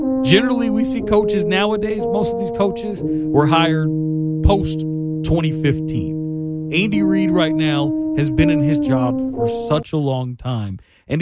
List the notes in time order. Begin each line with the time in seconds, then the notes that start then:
0.00 C4
1.01 G#3
1.97 A#3
2.99 D#3
6.91 D#4
8.37 D4
8.84 C4
9.36 A#3